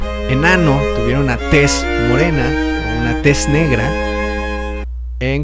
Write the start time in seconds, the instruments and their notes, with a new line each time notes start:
0.00 cello G#3, viola G#4, violin C5 D#5
1.38 cello C#4, violin C#5 F5
1.62 violin B4
1.81 cello D4, viola F4, violin A#4
2.29 cello D#4, viola D#4, violin G5
2.77 cello D#3
3.22 cello G#3, violin C5 G#5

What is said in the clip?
enano tuviera una tez morena o una tez negra en